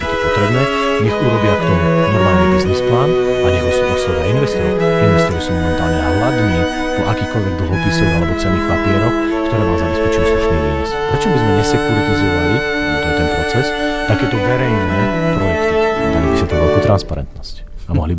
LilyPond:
<<
  \new Staff \with { instrumentName = "violin" } { \time 4/4 \tempo 4 = 113 e''2 dis''4 cis''4~ | cis''4 dis''2.~ | dis''4 e''4 fis''2~ | fis''2~ fis''8 gis''4 e''8~ |
e''4. cis''2~ cis''8~ | cis''8 fis''2.~ fis''8~ | fis''1 | e''2. d''4 | }
  \new Staff \with { instrumentName = "violin" } { \time 4/4 b'4 cis''4 b'2 | ais'4 b'2.~ | b'1~ | b'1~ |
b'4. a'2~ a'8~ | a'1~ | a'2. b'4~ | b'4 a'4. g'8 fis'4 | }
  \new Staff \with { instrumentName = "viola" } { \time 4/4 gis'1 | fis'1 | gis'2 dis'2~ | dis'2~ dis'8 e'4.~ |
e'1~ | e'8 d'2.~ d'8~ | d'1~ | d'2 cis'4 a4 | }
  \new Staff \with { instrumentName = "cello" } { \time 4/4 e'8 dis'8 cis'4 gis4 e4 | fis4 b,2 b8 ais8 | gis8 fis8 e4 b2~ | b2~ b8 e4 gis8~ |
gis4. a2~ a8~ | a8 d2.~ d8~ | d4 d'4. cis'8 b8 a8 | g8 e8 a4 a,4 d4 | }
>>